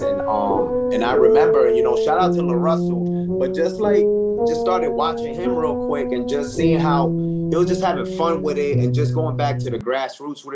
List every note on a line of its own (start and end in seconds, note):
0.00 0.53 C#4
0.55 1.10 B3
1.12 2.19 A3
2.19 3.28 F3
3.28 3.82 F#3
3.84 4.37 G#3
4.37 5.43 A#3
5.43 6.52 B3
6.57 7.64 E3
7.64 8.72 F#3
8.72 9.81 B2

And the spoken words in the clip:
And um and I remember, you know, shout out to LaRussell, but just like just started watching him real quick and just seeing how he was just having fun with it and just going back to the grassroots with